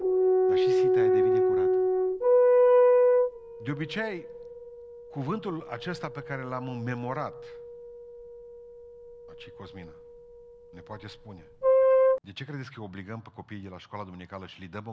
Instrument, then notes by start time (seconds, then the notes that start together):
horn
0.00 F#4
2.20 B4
3.31 A#4
11.62 C5